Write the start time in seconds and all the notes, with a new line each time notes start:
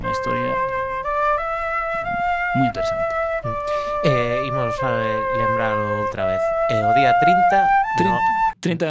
0.02 C5
1.03 D5
1.37 E5
2.04 F5
2.74 E5
3.42 D5
4.77 C5
6.16 E5
6.81 F5
7.50 G5
7.83 A5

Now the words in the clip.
unha historia eh, moi interesante. Mm. Eh, imos a lembralo outra vez. Eh, o día 30, 30 no... 30